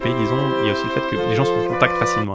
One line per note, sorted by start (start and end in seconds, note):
0.00 1.11 C4
0.00 1.12 E4
0.00 1.13 G4
0.00 1.69 C5
1.13 2.25 F3
1.13 2.25 F4
1.13 1.68 A4
1.68 2.25 B4
1.68 2.25 D5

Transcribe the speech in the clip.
pays, disons, il y a aussi le fait que les gens sont en contact facilement